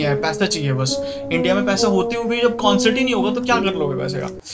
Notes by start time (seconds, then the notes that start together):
0.00 G#3
0.87 C#4
1.31 B3
1.77 A#3
2.61 B3
3.49 F#3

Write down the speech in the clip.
है पैसा चाहिए बस। इंडिया में पैसा होते हुए भी जब कॉन्सर्ट ही नहीं होगा तो क्या कर लोगे पैसे का?